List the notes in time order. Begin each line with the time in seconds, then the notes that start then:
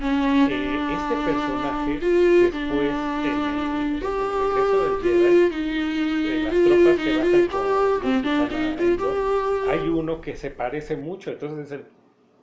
0.00 C#4
0.49 D4
2.01 F4
2.52 D4
4.01 G4
5.02 F4
5.50 D#4
6.50 F4
6.97 D#4
7.22 F4
7.51 G4
8.02 C4
8.23 D4
8.50 D#4
8.78 F4
8.98 G4